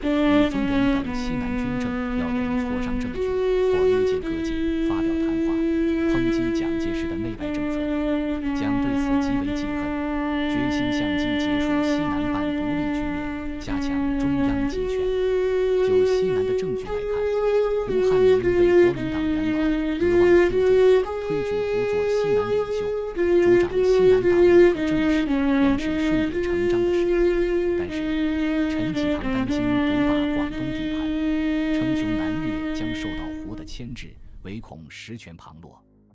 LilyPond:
\new Staff \with { instrumentName = "viola" } { \time 4/4 \tempo 4 = 57 d'8 cis'8 b2 fis'4 | e'2. d'4 | cis'4 d'2.~ | d'4 cis'4 fis'2 |
gis'4 fis'8 f'8 dis'4 f'8 fis'8 | gis'2 f'8 fis'8 f'8 dis'8 | cis'8 dis'8 f'4. dis'4 d'16 c'16 | d'4 dis'2. | }